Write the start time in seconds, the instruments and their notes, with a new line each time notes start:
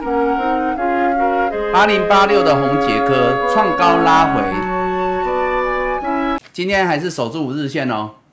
0.00 bassoon A#3, clarinet C#4, oboe A#4, flute F#5
0.37 bassoon C4, clarinet D#4
0.75 bassoon C#4, clarinet F4, oboe G#4, flute F5
1.15 clarinet F#4, oboe A#4
1.49 bassoon G#3, clarinet G#4, oboe C5, flute D#5
2.24 bassoon C#4, oboe C#5, flute F5
3.40 bassoon B3
3.73 bassoon A3, clarinet C#4, flute F#5
4.10 bassoon G#3
4.50 bassoon F#3, clarinet F#4, flute A5
5.22 bassoon B3, oboe D5
5.64 flute G#5
6.01 bassoon C#4, clarinet E4, oboe E5